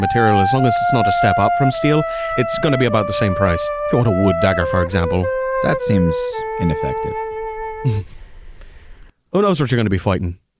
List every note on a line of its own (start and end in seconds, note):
0.00 0.57 G5
0.57 1.71 F5
1.71 2.86 E5
2.87 4.03 D5
4.03 4.59 E5
4.59 4.87 C5
4.90 5.19 B4
5.22 5.78 C5
5.78 6.32 B4
6.32 8.05 A4